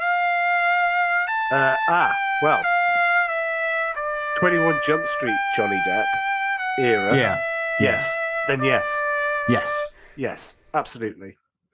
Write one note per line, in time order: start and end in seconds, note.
0.00 1.27 F5
1.27 1.93 A5
1.99 2.63 G5
2.63 3.28 F5
3.28 3.94 E5
3.95 5.26 D5
5.26 6.58 G5
6.58 7.23 F#5
7.23 8.55 E5
8.58 9.90 D5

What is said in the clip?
Uh, ah, well, 21 Jump Street, Johnny Depp era. Yeah. Yes. Then yes. Yes. Yes. Absolutely.